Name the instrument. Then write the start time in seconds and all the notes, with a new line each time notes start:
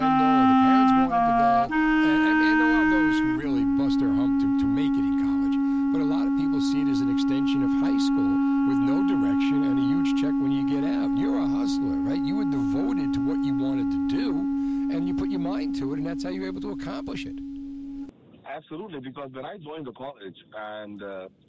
clarinet
0.00 C4
1.09 A#3
1.69 D#4
3.39 C#4